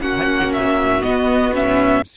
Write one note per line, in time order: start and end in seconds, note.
0.00 1.02 A#3
0.00 1.01 C#4
0.00 2.02 F#4
0.00 0.52 F#5
0.53 1.02 E5
1.01 1.52 B3
1.01 2.02 B3
1.01 1.53 D#5
1.53 2.02 C#4
1.53 2.02 E5